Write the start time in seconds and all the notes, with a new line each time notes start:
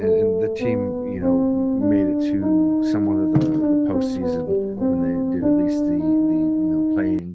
0.00 A3
0.59 B3
1.22 C4
1.80 D4
2.42 D#4
3.61 D4
3.92 C4
4.21 B3
4.46 G3
4.79 C4
5.42 D4
5.99 D#4